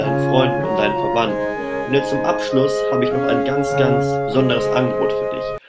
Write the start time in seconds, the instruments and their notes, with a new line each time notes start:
0.00 double bass C#3, horn F4 C#5, flute G#5
0.61 double bass F#3, horn F#4, flute A#5
0.92 horn F4
1.23 double bass G#3, horn D#4 C5, flute G#5
1.56 horn C#4 A#4
1.86 horn D#4 C5
2.49 horn G#4, flute D#5
3.10 double bass C#4, horn C#5, flute F5
3.71 double bass C#3
4.34 double bass G#3, horn C5, flute D#5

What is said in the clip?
deinen Freunden und deinen Verwandten. Und jetzt zum Abschluss habe ich noch ein ganz, ganz besonderes Angebot für dich.